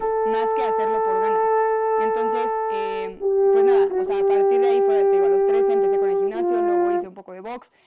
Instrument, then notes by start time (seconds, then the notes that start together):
horn
0.00 A4
3.20 G4
3.90 F#4
4.06 G4
6.34 F4